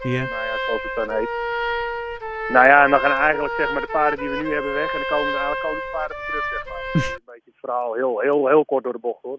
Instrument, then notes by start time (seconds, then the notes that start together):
oboe
0.00 C5
1.09 A#4
2.20 A4
2.75 C5
3.32 A#4
3.88 A4
4.17 B4
4.43 C5
6.09 D5
6.66 C5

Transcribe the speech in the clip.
Nou ja, zoals het dan heet. Nou ja, en dan gaan eigenlijk zeg maar de paarden die we nu hebben weg. En dan komen er eigenlijk koningspaarden voor terug, zeg maar. Dat is een beetje het verhaal heel, heel, heel kort door de bocht hoor.